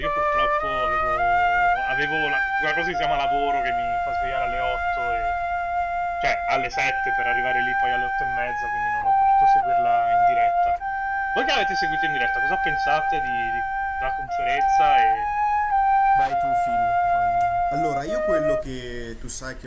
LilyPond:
\new Staff \with { instrumentName = "flute" } { \time 4/4 \tempo 4 = 103 d''4 dis''4 f''4 g''4~ | g''4 f''2.~ | f''2.~ f''8 g''8~ | g''2~ g''8 gis''4 g''8~ |
g''8 f''2 g''4.~ | g''1~ | g''8 f''8 g''4 gis''4 g''4 | f''2. dis''4 | }